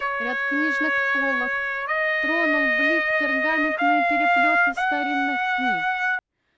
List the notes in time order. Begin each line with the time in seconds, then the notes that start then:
0.00 C#5
1.87 D#5
3.77 F5
4.76 F#5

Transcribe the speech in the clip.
ряд книжных полок, Тронул блик пергаментные переплеты старинных книг.